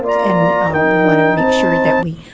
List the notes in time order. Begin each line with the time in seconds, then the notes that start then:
0.00 A#3 F4 D5
0.07 A#5
0.70 D#4 A#4 G5
1.02 D4
1.36 C4 C5 A5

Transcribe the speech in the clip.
And uh, we want to make sure that we